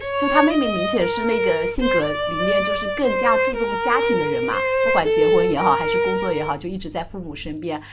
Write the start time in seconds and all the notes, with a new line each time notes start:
0.00 C#5
0.49 D#5
0.99 A#4
1.79 C5
2.02 D5
3.03 C5
3.53 A#4
4.52 C5
5.04 A4
5.56 A#4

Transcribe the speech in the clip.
就她妹妹明显是那个性格里面就是更加注重家庭的人嘛，不管结婚也好还是工作也好，就一直在父母身边。